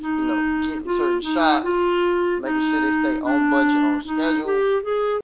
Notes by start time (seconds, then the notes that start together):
0.00 D#4
0.84 F4
1.21 D#4
1.62 F4
2.42 D#4
3.22 D4
4.04 D#4
4.44 G4
4.82 G#4